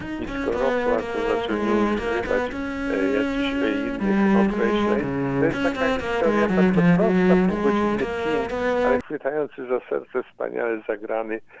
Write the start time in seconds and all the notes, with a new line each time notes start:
0.00 D#4
0.27 C#4
0.53 B3
0.99 A#3
1.49 G#3
1.97 A#3
2.25 B3
2.51 C#4
3.99 G3
4.49 G#3
5.00 C#3
5.52 C#4
5.75 C4
6.00 A#3
6.24 G#3
6.49 F#3
6.74 F3
6.99 F#3
7.49 G#3
8.00 A#3
8.50 B3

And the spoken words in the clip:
niskorosła, to znaczy nie używać e, jakichś e, innych określeń. To jest taka historia bardzo prosta, półgodzinny film, ale chwytający za serce, wspaniale zagrany